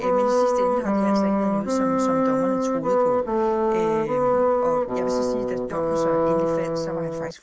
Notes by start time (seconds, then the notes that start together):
0.00 B3
0.84 G3
1.64 C4
2.82 B3
3.26 A3
4.06 B3
4.86 B2
5.70 E3